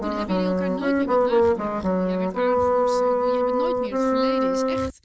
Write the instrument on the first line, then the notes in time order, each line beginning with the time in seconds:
bassoon
0.00 G#3
0.28 F#3
0.79 C#4
1.07 B3
1.29 A#3
1.57 G#3
1.82 F#3
2.33 B3
3.90 C4